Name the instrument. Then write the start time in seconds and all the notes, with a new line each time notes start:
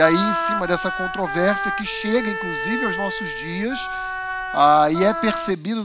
oboe
0.00 E4
0.62 F#4
1.23 G4
1.83 A4
3.67 F#4
4.93 E4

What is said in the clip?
aí, em cima dessa controvérsia que chega, inclusive, aos nossos dias, ah, e é percebido